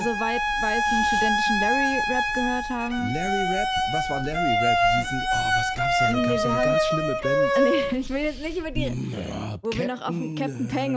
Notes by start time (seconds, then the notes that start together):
0.00 G#5
2.90 F#5
4.33 F5
5.03 F#5
5.77 F5
6.13 D#5
7.22 C#5